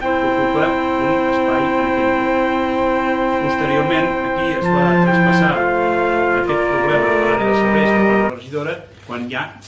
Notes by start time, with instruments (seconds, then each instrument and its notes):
0.00 cello C4, clarinet E4, flute C5, trumpet G5
4.60 cello F3, clarinet F4, trumpet A5
5.06 clarinet E4, trumpet G5
5.53 cello A3, clarinet F4, trumpet F5
6.43 cello A#3, flute A#4, trumpet D5
6.92 cello A3
7.38 cello G3, clarinet G4, trumpet D#5